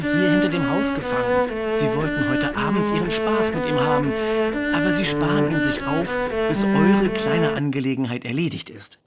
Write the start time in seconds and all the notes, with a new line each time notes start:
0.02 D4
0.50 C#4
1.01 B3
1.49 A3
2.03 D4
2.54 G#3
3.05 A3
3.53 B3
4.04 A3
4.53 D4
5.04 D3
5.51 D4
5.79 C#4
6.05 B3
6.30 A3
6.54 G3
7.06 A3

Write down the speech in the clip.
hier hinter dem Haus gefangen. Sie wollten heute Abend ihren Spaß mit ihm haben, aber sie sparen ihn sich auf, bis eure kleine Angelegenheit erledigt ist.